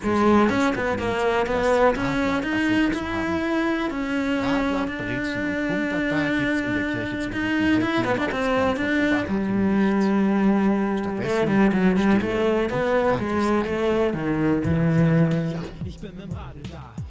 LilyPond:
\new Staff \with { instrumentName = "cello" } { \time 4/4 \tempo 4 = 123 gis4 cis'8 b8 ais4 b4 | cis'4 dis'4 e'2 | cis'2 d'2~ | d'2. dis'4 |
e'8 b16 d'16 c'4 d'4 g4~ | g2. a8 g8 | fis8 g8 a4 b4 gis4 | a4 dis4 e2 | }